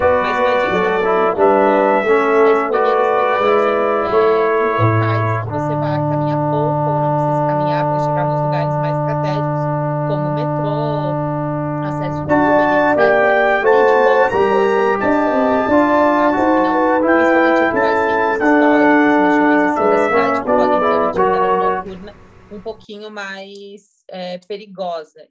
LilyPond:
<<
  \new Staff \with { instrumentName = "trumpet" } { \time 4/4 \tempo 4 = 88 d''2 e''2 | d''2 cis''2 | fis''1~ | fis''1~ |
fis''2 a''4 g''4 | a''4 ais''4 a''2~ | a''4 g''4 a''4 fis''4~ | fis''4 e''4 d''4 cis''4 | }
  \new Staff \with { instrumentName = "horn" } { \time 4/4 b'4 a'4 b'4 a'4 | b'2 a'2~ | a'1~ | a'1~ |
a'2 d''2 | c''4 ais'4 dis''4 d''4 | c''8 b'4. a'2~ | a'4 b'8 cis''8 fis'8 gis'8 ais'4 | }
  \new Staff \with { instrumentName = "trombone" } { \time 4/4 fis'4. e'8 d'4 cis'4 | fis'4 e'2. | d'1~ | d'1~ |
d'2 fis'4 g'4 | fis'4 g'2 f'4 | fis'4 e'2 d'4~ | d'4. cis'8 d'8 e'8 fis'4 | }
  \new Staff \with { instrumentName = "tuba" } { \time 4/4 b4 fis4 g4 a4~ | a4 gis4 a4 a,4 | d1~ | d1~ |
d2 d'4 ais4 | a4 g4 d'8 c'8 d'4 | dis'4 e'4 cis'4 d'4~ | d'4 gis8 ais8 b4 fis4 | }
>>